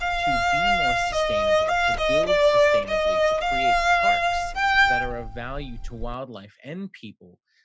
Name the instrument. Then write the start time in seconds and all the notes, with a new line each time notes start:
violin
0.00 F5
1.12 D#5
1.68 F5
1.97 D#5
2.26 D5
2.87 D#5
3.41 F5
4.54 G5